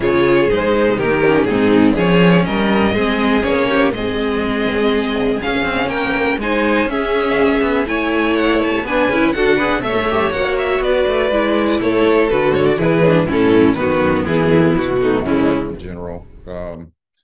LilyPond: <<
  \new Staff \with { instrumentName = "violin" } { \time 4/4 \tempo 4 = 122 cis''4 c''4 ais'4 gis'4 | cis''4 dis''2 cis''4 | dis''2. f''4 | g''4 gis''4 e''2 |
gis''4 fis''8 a''8 gis''4 fis''4 | e''4 fis''8 e''8 d''2 | cis''4 b'8 cis''16 d''16 b'4 a'4 | b'4 gis'4 fis'4 e'4 | }
  \new Staff \with { instrumentName = "violin" } { \time 4/4 gis'2 g'4 dis'4 | gis'4 ais'4 gis'4. g'8 | gis'1 | ais'4 c''4 gis'2 |
cis''2 b'4 a'8 b'8 | cis''2 b'2 | a'2 gis'4 e'4 | fis'4 e'4. dis'8 cis'4 | }
  \new Staff \with { instrumentName = "viola" } { \time 4/4 f'4 dis'4. cis'8 c'4 | cis'2 c'4 cis'4 | c'2. cis'4~ | cis'4 dis'4 cis'2 |
e'2 d'8 e'8 fis'8 gis'8 | a'8 g'8 fis'2 e'4~ | e'4 fis'4 e'8 d'8 cis'4 | b2~ b8 a8 gis4 | }
  \new Staff \with { instrumentName = "cello" } { \time 4/4 cis4 gis4 dis4 gis,4 | f4 g4 gis4 ais4 | gis2. cis'8 c'8 | ais4 gis4 cis'4. b8 |
a2 b8 cis'8 d'4 | a4 ais4 b8 a8 gis4 | a4 d4 e4 a,4 | dis4 e4 b,4 cis4 | }
>>